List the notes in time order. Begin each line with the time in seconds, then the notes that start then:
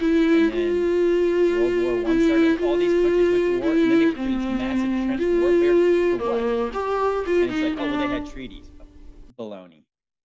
0.00 E4
0.52 F4
2.05 E4
2.58 F4
3.62 E4
4.15 C4
5.18 F4
6.19 A#3
6.73 G4
7.26 F4
7.49 D#4
7.78 D4